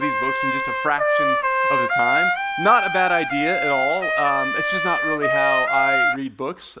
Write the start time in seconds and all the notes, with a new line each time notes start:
0.00 C5
0.97 D5
1.42 C5
1.89 F5
2.35 G5
3.30 F5
4.01 D#5
4.24 D5
5.21 D#5
5.67 F5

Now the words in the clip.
these books in just a fraction of the time. Not a bad idea at all. Um, it's just not really how I read books.